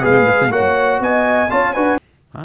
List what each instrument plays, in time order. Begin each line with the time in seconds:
0.00 tuba G#3, trombone G#4, horn B4, trumpet F5
0.50 tuba A#3, trombone F#4, horn C#5, trumpet F#5
1.00 tuba B3, horn D#5, trumpet G#5
1.50 tuba C#4, trombone F4, horn C#5, trumpet A5
1.73 tuba D4, trombone F#4, horn B4, trumpet G#5